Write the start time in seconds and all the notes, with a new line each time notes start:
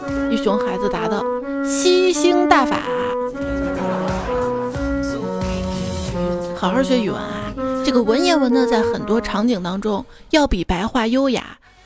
0.00 C#4
0.46 B3
0.95 A3
1.17 B3
1.40 C#4
2.13 D4
2.83 B3
3.32 C#4
3.78 F#3
4.24 B3
4.72 C#4
5.20 F#3
6.11 F3
6.61 F#3
7.05 G#3
7.56 C4
8.03 C#4
8.48 A#3
8.97 G#3